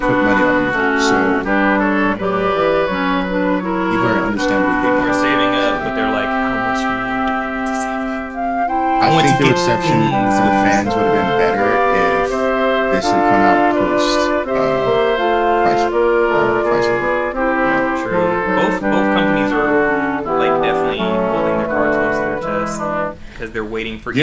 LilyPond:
<<
  \new Staff \with { instrumentName = "flute" } { \time 4/4 \tempo 4 = 83 b'4 fis'4 b'8 cis''8 d''4 | cis''8 b'8 cis''4 b'4 d''4 | e''2.~ e''8 f''8 | g''4 a''4 g''4 f''4~ |
f''4 e''4 f''4 d''4 | e''4 f''4 d''2 | c''2 b'4 a'4 | g'4 a'4 b'2 | }
  \new Staff \with { instrumentName = "oboe" } { \time 4/4 fis'2 g'8 a'8 b'4~ | b'4 ais'4 fis'4 g'4~ | g'1 | c''2 b'4 c''4 |
d''4 c''4 a'4 b'4 | c''2 ais'4 gis'4 | g'4 a'4 g'4 fis'4 | e'8 d'8 cis'4 fis'4 e'8 d'8 | }
  \new Staff \with { instrumentName = "clarinet" } { \time 4/4 d'4 cis'4 d'4 g'4 | cis'8 d'8 e'4 d'2 | c'1 | e'4 f'8 e'8 d'4 a'4 |
g'2 f'2 | g'4 f'2. | e'4 f'8 dis'8 d'4. cis'8 | b4 a2 gis4 | }
  \new Staff \with { instrumentName = "bassoon" } { \time 4/4 b4 a4 g4 fis8 e8 | fis2 b2 | c'1~ | c'4 f4 g4 a4 |
b4 c'4 d'2 | c'8 ais8 a4 ais8 a8 ais8 b8 | c'4 f8 fis8 g4 d4 | e4 fis8 e8 d4 e4 | }
>>